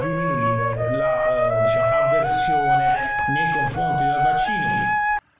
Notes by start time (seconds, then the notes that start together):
0.00 C#5
0.75 D#5
1.49 E5
2.23 F#5
2.95 G#5
3.74 F#5
4.44 G#5